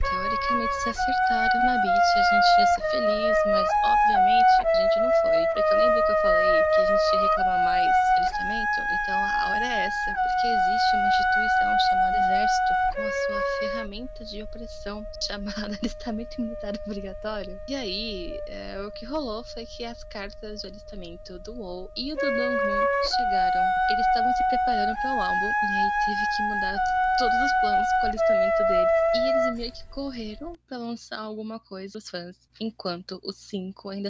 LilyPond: \new Staff \with { instrumentName = "flute" } { \time 4/4 \tempo 4 = 65 cis''4 fis''4 f''4 dis''4 | gis''8 fis''8 e''4 dis''2 | fis''4 gis''2 fis''4~ | fis''2 cis''4 dis''4~ |
dis''1~ | dis''1 | cis''4 fis''2 gis''4~ | gis''4 fis''4. e''4. | }